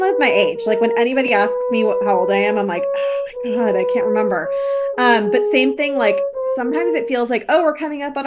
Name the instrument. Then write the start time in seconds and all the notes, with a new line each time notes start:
horn
0.00 B4
0.54 A#4
1.10 B4
2.72 C#5
3.32 B4
4.41 C#5
4.93 G#4
5.77 C#5
6.33 C5
6.60 A#4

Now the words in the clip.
with my age. Like when anybody asks me what, how old I am, I'm like, oh my god, I can't remember. Um, but same thing. Like sometimes it feels like, oh, we're coming up on